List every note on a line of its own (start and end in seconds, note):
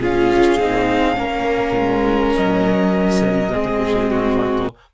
0.00 0.59 C#4
0.00 0.59 F4
0.00 1.18 G#4
0.00 2.35 F5
0.59 1.16 C4
0.59 1.15 D#4
1.15 1.75 A#3
1.15 3.50 C#4
1.15 3.52 A#4
1.76 2.35 G#3
2.35 3.53 F#3
2.35 4.69 D#5
3.52 4.69 G#3
3.52 4.69 C4
3.52 4.10 G#4
4.10 4.69 F#4